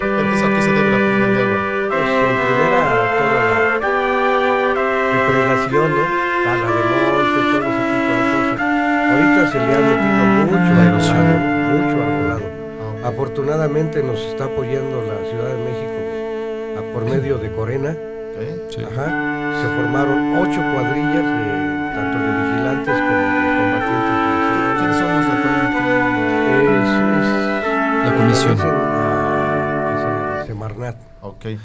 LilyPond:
<<
  \new Staff \with { instrumentName = "trumpet" } { \time 4/4 \tempo 4 = 63 d''2 e''4 f''4 | g''4 e''4 c''4 d''4 | e''4 f''4 e''4 f''4~ | f''4 e''2.~ |
e''1 | fis''1 | g''2 fis''2 | e''2 d''2 | }
  \new Staff \with { instrumentName = "trumpet" } { \time 4/4 b'2 c''2 | d''4 c''4 a'2~ | a'1~ | a'1~ |
a'1~ | a'1 | b'4 a'2 b'4~ | b'4 a'8 g'8 fis'2 | }
  \new Staff \with { instrumentName = "clarinet" } { \time 4/4 g'2. a'4 | g'2 f'2 | e'4 d'4 cis'4 d'4~ | d'4 cis'2.~ |
cis'1 | d'2. cis'4 | d'4 e'4 d'2~ | d'4 cis'4 a2 | }
  \new Staff \with { instrumentName = "cello" } { \time 4/4 g2 c'8 b8 a4 | b4 c'4 f'4 e'8 d'8 | cis'4 d'4 a8 g8 f8 e8 | d4 a2.~ |
a1 | d2. a4 | b4 cis'4 d'8 cis'8 b8 a8 | g4 a4 d2 | }
>>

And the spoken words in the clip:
Pero, ¿eso a qué se debe la pérdida de agua? Pues en primera toda la depredación, ¿no? Tala de monte, todo ese tipo de cosas. Ahorita se le ha metido mucho arbolado, ¿eh? Mucho arbolado. Ah. Afortunadamente nos está apoyando la Ciudad de México a- por medio de Corena. Ok. sí. Ajá. Se formaron ocho cuadrillas de tanto de vigilantes como de combatientes de ¿Qui- incendios. ¿Quiénes son los de Corena? ¿Quién? Es, es La comisión. pertenecen a, a, a Semarnat. Ok.